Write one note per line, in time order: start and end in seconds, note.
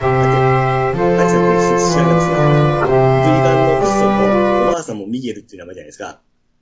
0.00 0.93 C3
0.00 0.94 G4
0.00 0.95 C5
0.00 0.95 E5
0.93 1.88 F3
0.93 2.85 F4
0.93 1.90 A4
0.93 1.91 C5
1.88 2.34 E3
1.88 2.85 B4
1.88 2.87 D5
2.34 2.82 D3
2.85 3.80 C3
2.85 4.28 G4
2.85 3.81 C5
2.85 3.80 E5
3.80 4.74 G3
3.80 4.74 B4
3.80 4.74 D5
4.28 4.74 F4